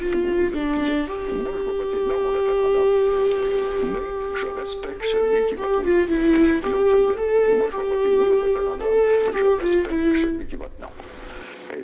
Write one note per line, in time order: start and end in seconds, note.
0.00 0.54 F4
0.54 1.07 D4
1.07 4.99 G4
5.00 5.54 A4
5.57 5.84 G4
5.84 6.08 F4
6.08 6.62 E4
6.62 7.16 G4
7.16 7.71 A4
7.71 8.79 G4
8.80 9.32 A4
9.32 9.59 G4
9.61 9.88 F4
9.89 10.43 E4